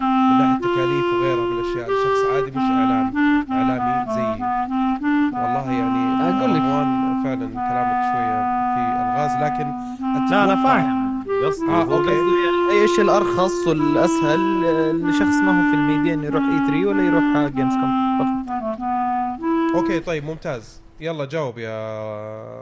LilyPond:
\new Staff \with { instrumentName = "clarinet" } { \time 4/4 \tempo 4 = 96 c'4 f'2 g'4 | c'4 d'8 c'8 b8 a8 b8 c'8 | d'8 b8 c'2. | b1 |
c'2 g'8 e'8 f'4~ | f'2 e'2 | d'2 cis'4 d'4 | c'4. b16 a16 b4 e'4 | }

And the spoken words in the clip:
من ناحية التكاليف وغيرها من الأشياء. لشخص عادي مش إعلام إعلامي زيي. والله يعني أقول لك. فعلا كلامك شوية فيه ألغاز لكن لا أنا أتوقع- فاهم قصدي. آه، هو. قصده يعني إيش الأرخص والأسهل لشخص ما هو في الميديا إنه يروح E3 ولا يروح جيمز كوم فقط. أوكي طيب ممتاز. يلا جاوب يا